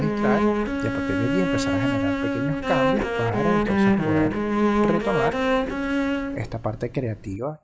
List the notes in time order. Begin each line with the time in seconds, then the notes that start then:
0.00 G#3
0.66 C#4
2.62 C4
3.02 A#3
3.32 G#3
3.68 G3
3.98 D#3
4.34 G#3
5.00 A#3
5.32 C4
5.69 C#4